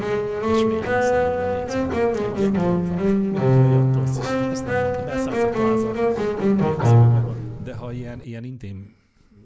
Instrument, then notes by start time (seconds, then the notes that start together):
double bass
0.00 G#3
0.41 A3
0.84 B3
1.68 C4
1.92 A#3
2.14 G#3
2.35 G3
2.55 F3
2.97 G3
3.37 C3
4.24 C4
4.66 B3
5.09 C4
5.32 A#3
5.54 A3
5.94 A#3
6.17 G#3
6.40 G3
6.59 D#3
6.81 A#2